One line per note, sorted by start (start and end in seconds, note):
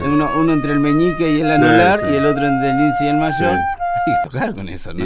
0.00 0.47 C#5
0.47 1.40 D#5
1.41 1.87 F5
1.89 2.35 D#5
2.35 3.28 F5
3.28 3.75 G5
3.78 4.24 F5